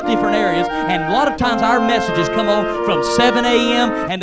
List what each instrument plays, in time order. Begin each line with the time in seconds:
0.00 bassoon D4, clarinet F4, oboe A#4, flute F5
0.68 clarinet D#4, bassoon D#4, flute G5
1.37 bassoon A3, clarinet C4, oboe C5, flute F5
2.06 clarinet F4, flute D#5
2.73 bassoon A#3, oboe A#4, flute D5
3.41 bassoon C4, clarinet D#4, flute D#5
3.80 oboe A4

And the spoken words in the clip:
different areas, and a lot of times our messages come on from 7 a.m. and